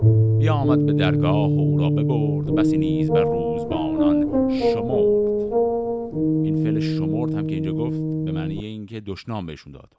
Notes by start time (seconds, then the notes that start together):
0.00 A2
0.61 D3
2.49 D#3
3.08 A#3
3.70 D#4
3.96 D4
4.32 C4
4.60 A#3
4.89 G#3
5.50 A#3
6.12 D#3